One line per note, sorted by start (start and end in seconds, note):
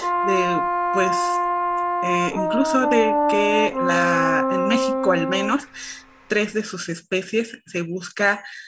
0.00 2.31 F4
2.35 2.80 D#4
2.80 3.71 D4
3.71 5.56 C4